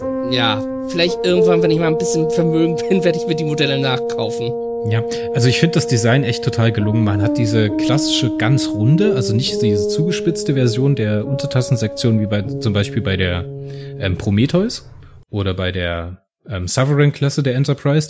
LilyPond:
\new Staff \with { instrumentName = "tuba" } { \time 4/4 \tempo 4 = 135 c'2~ c'8 ais8 a4 | ais1~ | ais1~ | ais2.~ ais16 dis'8.~ |
dis'16 d'4 dis'2~ dis'8.~ | dis'16 g4 gis2~ gis8.~ | gis4~ gis16 cis'2~ cis'8. | cis1 | }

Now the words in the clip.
ja, vielleicht irgendwann, wenn ich mal ein bisschen Vermögen bin, werde ich mir die Modelle nachkaufen. Ja, also ich finde das Design echt total gelungen. Man hat diese klassische ganz runde, also nicht diese zugespitzte Version der Untertassensektion wie bei zum Beispiel bei der ähm, Prometheus oder bei der ähm, Sovereign-Klasse der Enterprise.